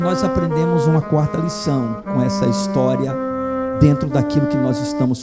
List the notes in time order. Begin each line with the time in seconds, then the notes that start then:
0.00 C4
0.49 A#3
1.00 G#3
2.05 G3
3.06 C4
4.08 D4